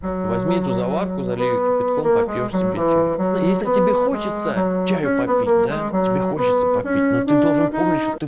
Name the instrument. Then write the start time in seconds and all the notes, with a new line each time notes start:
bassoon
0.02 F#3
1.36 B3
2.03 A#3
2.26 G#3
2.52 F#3
2.75 E3
3.17 F#3
3.64 B3
4.12 G#3
4.54 F#3
5.02 C#4
5.26 B3
5.45 A#3
5.69 G#3
5.91 F#3
6.36 B3
6.83 C#4
7.26 D4
7.71 D#4